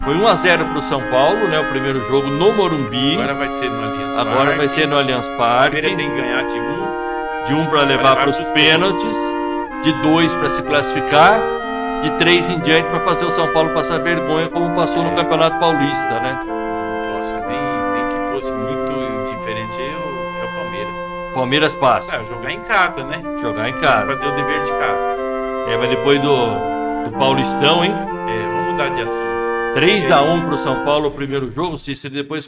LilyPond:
<<
  \new Staff \with { instrumentName = "flute" } { \time 4/4 \tempo 4 = 62 gis'4 dis''2 f''4~ | f''2 gis''4 g''4 | f''4 ais''4 gis''4 g''4 | f''2 e''4 f''4 |
g''4 f''2 e''4 | a''1~ | a''4 g''8 f''8 e''4 f''4 | g''4 a''4 g''2 | }
  \new Staff \with { instrumentName = "oboe" } { \time 4/4 dis'4 gis'4 c''4 cis''4~ | cis''2 ais'2~ | ais'2 c''8 d''8 dis''4~ | dis''4 d''4. c''8 b'8 a'8 |
g'4 c''4 d''4 c''4~ | c''1 | d''2 c''2 | ais'4 a'4 d''4 c''8 ais'8 | }
  \new Staff \with { instrumentName = "clarinet" } { \time 4/4 c'4 dis'4 gis'2~ | gis'2 f'4. dis'8~ | dis'4 f'4 dis'8 f'8 g'4 | c'4 g'2 f'4 |
e'2 d'4 g'4 | f'1~ | f'4 g'2 c'8 d'8 | e'4 f'2 e'4 | }
  \new Staff \with { instrumentName = "bassoon" } { \time 4/4 gis4 c'4 gis4 cis'4~ | cis'2 d'4 dis'4~ | dis'4 d'4 c'4. ais8 | a4 b4 c'4 d'4 |
e'4 a4 b4 c'4 | f2. f'8 e'8 | d'8 c'8 b4 c'8 ais8 a4 | g4 f4 ais4 c'4 | }
>>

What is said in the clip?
Foi 1 a 0 para o São Paulo, né? O primeiro jogo no Morumbi. Agora vai ser no Allianz Agora Parque. vai ser no Allianz O Palmeiras Parque. tem que ganhar de um. De um para levar para os pênaltis, de dois para se classificar, de três em diante para fazer o São Paulo passar vergonha, como passou É. no Campeonato Paulista, né? Não posso nem, nem que fosse muito diferente. Eu, é o Palmeiras. Palmeiras passa. Ah, jogar em casa, né? Jogar em casa. Fazer o dever de casa. É, mas depois do, do Paulistão, hein? É, vamos mudar de assunto. 3 E a aí, 1 para o São Paulo o primeiro jogo, Cícero, e depois